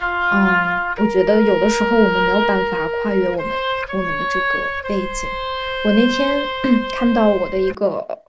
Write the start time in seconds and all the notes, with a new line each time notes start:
0.00 F4
0.97 A#4
3.38 C5
3.88 C#5
4.83 C5